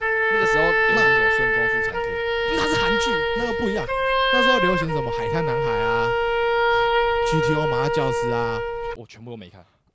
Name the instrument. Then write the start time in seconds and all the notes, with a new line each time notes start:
oboe
0.00 A4
1.93 A#4
3.87 C5
4.88 A#4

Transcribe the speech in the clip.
那个时候流行什么顺丰妇产科？那是韩剧，那个不一样。那时候流行什么海滩男孩啊，GTO 麻辣教师啊，我全部都没看，